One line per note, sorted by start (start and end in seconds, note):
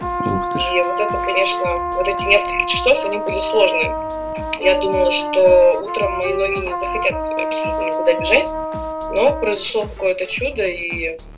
0.00 2.92 F4
2.94 4.59 D#4
4.59 5.42 D4
5.42 5.83 D#4
5.84 6.23 F4
6.23 6.64 G4
6.69 7.10 F4
7.10 9.60 D#4